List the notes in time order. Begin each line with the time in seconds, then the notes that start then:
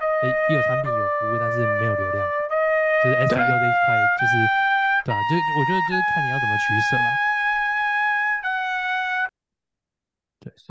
0.00 D#5
0.85 D5
2.49 D#5
3.37 F5
4.18 G5
5.08 A#5
5.90 G#5
8.43 F#5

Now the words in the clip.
诶有产品有服务，但是没有流量，就是 SEO 这一块，就是 对吧？就我觉得就是看你要怎么取舍了。对，